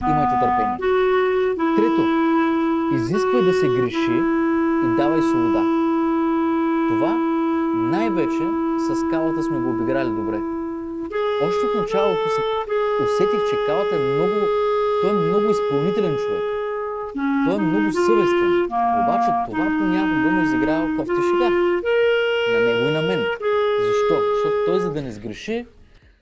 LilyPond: \new Staff \with { instrumentName = "clarinet" } { \time 4/4 \tempo 4 = 77 b4 fis'4 e'2 | fis'4 e'2.~ | e'1~ | e'2~ e'16 gis'4 a'8.~ |
a'16 gis'2.~ gis'8.~ | gis'2 cis'8 dis'8 f'4 | ais4 dis'2 f'4 | ais'2 gis'2 | }